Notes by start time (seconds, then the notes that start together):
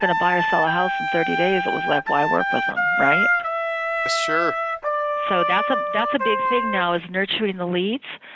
0.00 A5
0.66 G5
2.05 A5
2.39 G5
2.75 F5
3.43 E5
4.83 D5
6.19 C5